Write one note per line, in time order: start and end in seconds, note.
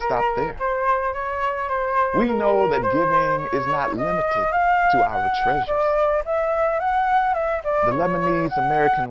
0.00 0.54 A#4
0.59 1.13 C5
1.13 1.69 C#5
1.69 2.25 C5
2.27 2.83 A#4
2.83 3.38 C5
3.38 3.94 C#5
3.96 4.52 D#5
4.52 5.08 F5
5.09 5.66 F#5
5.66 6.23 D5
6.25 6.79 E5
6.79 7.34 F#5
7.34 7.62 E5
7.63 7.91 D5
7.91 8.47 C#5
8.49 9.05 F#5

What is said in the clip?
stop there. We know that giving is not limited to our treasures. The Lebanese American